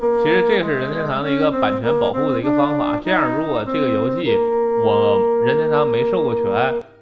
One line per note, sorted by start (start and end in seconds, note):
0.00 0.60 A#3
0.60 1.20 G#3
1.21 1.51 C#4
1.51 1.81 C4
1.82 2.12 A#3
2.12 2.41 C4
2.41 3.02 D4
3.04 3.64 D#4
3.64 4.24 C4
4.24 6.82 A#3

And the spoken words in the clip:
其实这个是任天堂的一个版权保护的一个方法。这样，如果这个游戏我任天堂没授过权，